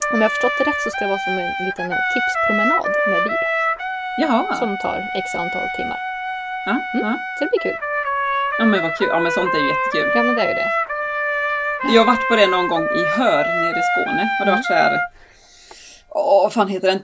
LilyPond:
\new Staff \with { instrumentName = "trumpet" } { \time 4/4 \tempo 4 = 127 d''2 g''4.~ g''16 gis''16 | fis''4 e''4 d''4 e''4 | fis''1~ | fis''1 |
e''8 d''8 cis''4 d''8 e''8 b'4 | c''4 d''4 e''4 d''4~ | d''4 c''2 d''4 | e''4 f''8. g''4~ g''16 f''4 | }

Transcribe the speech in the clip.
Om jag har förstått det rätt så ska det vara som en liten tipspromenad med bil. Jaha. Som tar x antal timmar. Ja, ja. Så det blir kul. ja men vad kul. Ja men sånt är ju jättekul. Ja men det är ju det. Jag har varit på det någon gång i Hör nere i Skåne. Och det har varit så här. Åh, vad fan heter den?